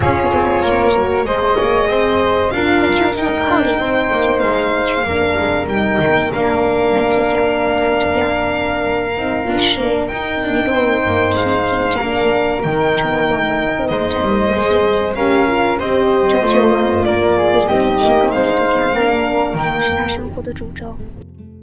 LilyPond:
<<
  \new Staff \with { instrumentName = "violin" } { \time 4/4 \tempo 4 = 95 cis''2 dis''2 | f''4 g''2 f''4~ | f''4 g''4 f''2~ | f''1 |
g''2 f''2 | g''2 dis''2 | f''4 dis''2 d''4 | dis''4 f''2 g''4 | }
  \new Staff \with { instrumentName = "flute" } { \time 4/4 gis'4 ais'4 c''8 cis''8 c''4 | ais'2 c''2 | ais'1~ | ais'1~ |
ais'4 c''2 ais'4~ | ais'2 c''2 | ais'4 c''2 ais'8 gis'8 | g'4 c''4 ais'2 | }
  \new Staff \with { instrumentName = "horn" } { \time 4/4 f'4. fis'8 gis'2 | f'4 dis'2. | d'4 dis'4 d'2~ | d'2~ d'8 dis'8 f'8 d'8 |
dis'2. d'4 | dis'2. gis'4 | g'8 f'8 g'4 f'2 | dis'2 d'4 ais4 | }
  \new Staff \with { instrumentName = "double bass" } { \time 4/4 cis'8 c'8 ais4 gis8 ais8 c'4 | d'4 dis'8 d'8 c'8 ais8 gis4 | ais8 gis8 g8 dis8 ais2~ | ais2~ ais8 c'8 d'8 ais8 |
dis'8 d'8 c'8 ais8 gis4 ais4 | dis2 gis8 g8 gis4 | cis'4 c'4 a4 ais4 | c'8 ais8 gis4 ais4 dis4 | }
>>